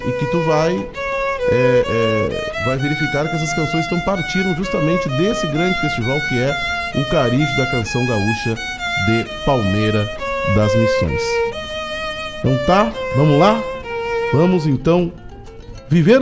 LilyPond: \new Staff \with { instrumentName = "violin" } { \time 4/4 \tempo 4 = 130 b'2 cis''4 b'4 | cis''4 dis''8 e''8 fis''4 f''4~ | f''4 fis''4 cis''4 dis''4 | f''4 fis''4 f''4 dis''4 |
f''4 gis''4. fis''8 f''4 | dis''2 cis''4 c''4 | ais'4 dis''2 d''4 | c''2 ais'2 | }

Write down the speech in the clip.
e que tu vai é, é, vai verificar que essas canções estão partiram justamente desse grande festival que é o Carijo da Canção Gaúcha de Palmeira das Missões. Então tá, vamos lá? Vamos então viver